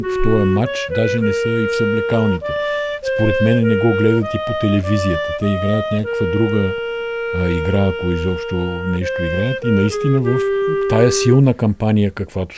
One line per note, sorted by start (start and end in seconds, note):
0.00 0.60 F#4
0.62 0.90 C#5
0.90 1.20 B4
1.20 2.40 A#4
2.41 3.01 D5
3.02 3.61 C5
3.61 4.21 A#4
4.21 4.81 D#5
4.82 5.40 D5
5.40 6.00 D#5
6.03 9.01 A#4
9.01 9.61 C5
9.61 9.89 A#4
9.89 10.19 G#4
10.22 11.42 G4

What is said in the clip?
в този матч, даже не са и в съблекалните. Според мен не го гледат и по телевизията. Те играят някаква друга а, игра, ако изобщо нещо играят. И наистина в тая силна кампания, каквато